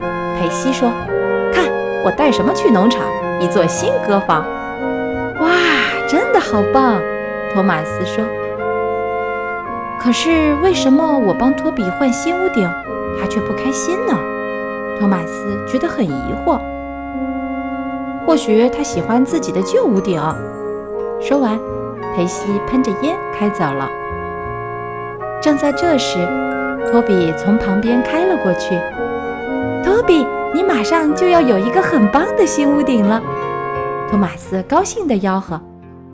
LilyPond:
<<
  \new Staff \with { instrumentName = "trumpet" } { \time 4/4 \tempo 4 = 56 gis''4 ais'8 gis''8 ais''4 gis''4 | fis''4 f''4 dis''2 | f''4 cis''4 dis''4 f''4 | dis''2. f''4~ |
f''2 dis''2~ | dis''8 cis''2. dis''8 | f''4 fis''4 gis''4 fis''4 | f''4 dis''2 cis''4 | }
  \new Staff \with { instrumentName = "horn" } { \time 4/4 c''4 cis''4 c''16 cis''16 c''4. | ais'4 gis'8 ais'8 c''2~ | c''4 ais'4 gis'2~ | gis'1~ |
gis'4 ais'2 gis'4~ | gis'1 | cis''2 c''4 ais'4 | gis'4 ais'4 c''4 gis'4 | }
  \new Staff \with { instrumentName = "trombone" } { \time 4/4 f'4 ais4 f'4. dis'8 | cis'8 dis'8 f'8 g'8 gis'2 | f'2 dis'4 cis'4 | c'2. cis'4~ |
cis'2.~ cis'8 ais8 | c'8 fis'8 f'2~ f'8 fis'8 | gis'4 ais'4 dis'4 cis'8 dis'8 | f'8 gis'8 fis'8 f'8 dis'4 f'4 | }
  \new Staff \with { instrumentName = "tuba" } { \time 4/4 f4 g4 gis4 f4 | ais8 c'8 cis'4 gis2 | a4 ais4 c'4 cis'4 | gis2. cis'4 |
c'4 ais4 fis4 gis4~ | gis4 cis2. | cis'8 c'8 ais4 gis4 ais8 c'8 | cis'4 fis4 gis4 cis4 | }
>>